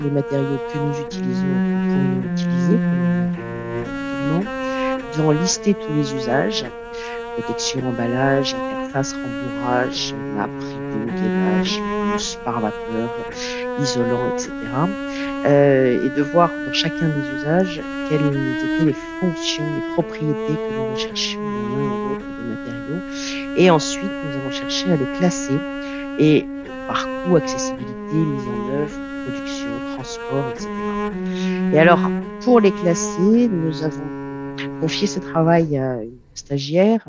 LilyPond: \new Staff \with { instrumentName = "cello" } { \time 4/4 \tempo 4 = 54 ais4 fis4 f4 ais,8 cis'8 | c'8 ais8 a4 ais4 c'4 | cis'4 cis4 fis8 gis8 ais4 | b4 cis'4 d'2 |
cis'8 dis'8 e'4 a4 gis4 | cis'1 | c'4 gis4 cis'4 ais8 gis8 | fis4 gis4 cis2 | }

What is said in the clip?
les matériaux que nous utilisons et que nous pourrions utiliser, comme on l'a vu rapidement, d'en lister tous les usages, protection, emballage, interface, rembourrage, nappe, rideau, gainage, housse, par vapeur, isolant, etc. Euh, et de voir dans chacun des usages quelles étaient les fonctions, les propriétés que nous recherchions dans l'un ou l'autre des matériaux. Et ensuite, nous avons cherché à les classer et par coût, accessibilité, mise en œuvre, production, transport, etc. Et alors, pour les classer, nous avons confié ce travail à une stagiaire,